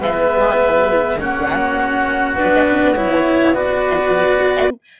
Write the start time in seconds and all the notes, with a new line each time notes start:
0.00 G#3 B3 B4 E5
1.18 A#3 C#4 F#4 F#5
2.36 B3 D4 B4
2.96 E4 C#5
3.53 F#4 B4 D5